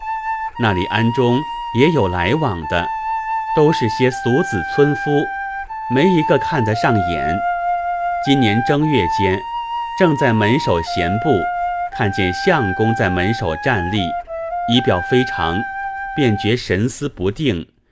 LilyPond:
\new Staff \with { instrumentName = "flute" } { \time 4/4 \tempo 4 = 116 a''4 ais''2.~ | ais''4 a''2. | g''2. a''4~ | a''4 f''2. |
g''4 a''4 ais''2~ | ais''4 f''2 g''4~ | g''2 gis''4 f''8 e''8 | f''8 g''2.~ g''8 | }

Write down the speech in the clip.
那里庵中也有来往的，都是些俗子村夫，没一个看得上眼。今年正月间。”正在门首闲步，看见相公在门首站立，仪表非常，便觉神思不定，